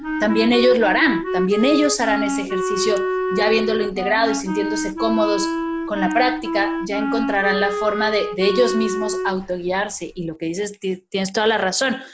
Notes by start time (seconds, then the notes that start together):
0.00 D#4
0.25 E4
0.49 F#4
0.77 D#4
0.98 E4
1.23 F#4
1.48 G#4
1.98 C#4
2.46 F#4
3.93 B3
4.16 C#4
4.44 D#4
4.94 E4
5.90 D#4
6.40 E4
6.87 C#4
7.39 G#4
8.37 F#4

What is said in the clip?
también ellos lo harán, también ellos harán ese ejercicio ya viéndolo integrado y sintiéndose cómodos con la práctica, ya encontrarán la forma de, ellos mismos autoguiarse. Y lo que dices, tienes toda la razón,